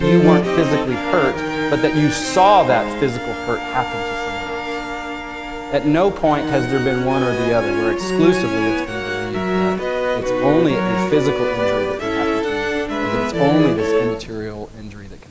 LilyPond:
<<
  \new Staff \with { instrumentName = "violin" } { \time 4/4 \tempo 4 = 135 c''8 d''8 dis''4 f''4 g''4~ | g''2 f''2~ | f''1~ | f''2 fis''2 |
gis''2 ais''8 gis''4. | fis''4 e''4 dis''4 b'4 | cis''4 d''2 e''4 | fis''4 e''4 d''4 cis''4 | }
  \new Staff \with { instrumentName = "violin" } { \time 4/4 a'4 g'8 a'8 ais'2~ | ais'4 c''2 ais'4~ | ais'1~ | ais'1 |
dis''4 cis''2.~ | cis''4 ais'4 b'4 fis'4 | ais'4 b'2 a'4~ | a'4 b'4 a'8 gis'8 a'4 | }
  \new Staff \with { instrumentName = "viola" } { \time 4/4 f'4 dis'4 d'4 dis'4~ | dis'2. d'4~ | d'1~ | d'2 dis'4 fis'4~ |
fis'4 f'4 fis'4 e'4 | fis'2. dis'4 | fis'2 g'4 e'4 | d'4. b8 e'2 | }
  \new Staff \with { instrumentName = "cello" } { \time 4/4 f4 c'4 ais4 dis4 | dis'8 d'8 c'8 ais8 gis4 ais4~ | ais1~ | ais2 dis4 dis'8 cis'8 |
b4 cis'4 fis4 cis'8 b8 | ais4 fis4 b4 b,4 | fis4 b2 cis'4 | d'4 gis4 e4 a4 | }
>>